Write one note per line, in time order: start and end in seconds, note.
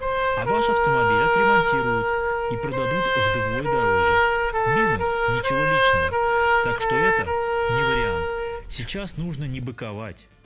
0.00 0.45 C5
0.45 2.71 A#4
2.71 3.62 C5
3.64 4.53 A#4
4.53 4.98 A4
4.98 5.43 A#4
5.43 6.11 C5
6.11 6.79 A#4
6.79 7.24 A4
7.26 8.62 A#4